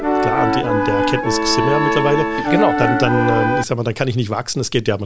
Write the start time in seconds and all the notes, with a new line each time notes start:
0.00 D4 F#4 A4 F#5
0.30 C#4 E4
0.61 B3 D4 B4 G#5
1.21 A3 E4 C#5 A5
2.42 D4 A4 F#5
2.75 C#4
3.04 B3 B4 G5